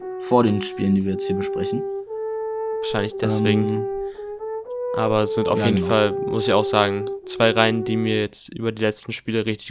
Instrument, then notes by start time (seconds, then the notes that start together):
horn
0.00 F#4
1.05 G4
2.07 A4
3.10 G4
4.14 G#4
4.38 A4
4.65 B4
5.17 A4
5.66 G4
7.22 F#4